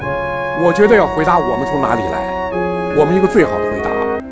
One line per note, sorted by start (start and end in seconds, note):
0.00 0.84 C#3
0.00 0.83 F4
0.00 3.38 C#5
0.00 0.82 G#5
0.82 2.51 F#3
0.82 2.51 F#4
0.82 2.51 A#5
2.51 2.93 F3
2.51 3.77 G#4
2.51 3.36 G#5
2.95 3.37 F#3
3.37 4.20 G#3
3.37 3.80 C5
3.37 4.20 D#5
3.77 4.19 F#4
3.77 4.20 A#4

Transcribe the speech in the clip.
我觉得要回答我们从哪里来，我们一个最好的回答，